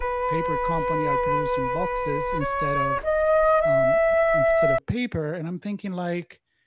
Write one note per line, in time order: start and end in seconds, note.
0.00 2.40 B4
2.40 3.00 C#5
3.03 3.61 D#5
3.61 4.78 E5